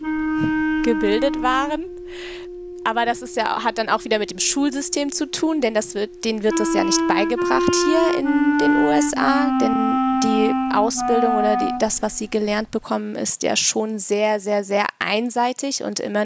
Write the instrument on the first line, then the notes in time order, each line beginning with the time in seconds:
clarinet
0.00 D#4
1.77 F4
6.47 E4
7.34 F4
8.21 D4
9.13 C4
10.93 B3